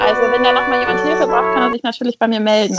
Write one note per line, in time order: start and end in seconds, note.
0.00 0.86 B3
0.00 1.28 F#4
0.00 0.85 B4
0.00 1.28 D5
0.85 1.73 F#3
0.85 1.72 A4
1.28 1.72 E4
1.28 1.73 C#5